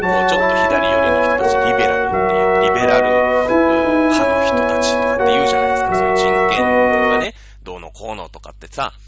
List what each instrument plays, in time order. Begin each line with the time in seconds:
0.00 tuba F#3, trombone F#4, horn C#5, trumpet A5
0.38 trombone E4
0.70 tuba C#4, trumpet G#5
1.04 tuba B3
1.39 tuba A#3, trombone F#4, trumpet F#5
2.09 tuba F#3, horn A#4, trumpet E5
2.79 tuba B3, horn B4, trumpet D#5
3.47 trombone E4, tuba E4, trumpet G#5
3.83 tuba D#4
4.16 tuba C#4, horn C#5
4.51 tuba B3
5.18 tuba A#3, trombone F#4, trumpet F#5
5.89 tuba F#3, horn A#4, trumpet E5
6.56 tuba B3, horn B4, trumpet D#5
6.89 horn A#4